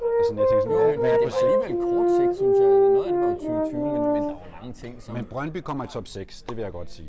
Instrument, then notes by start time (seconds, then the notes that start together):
horn
0.00 A#4
0.36 C5
0.66 A4
0.96 A#4
1.32 C5
1.68 F4
2.36 G4
3.04 F4
3.41 D#4
3.71 D4